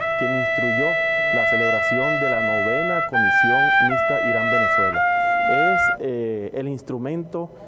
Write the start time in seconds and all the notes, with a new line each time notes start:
0.00 E5
3.12 G5
3.89 E5
4.93 F5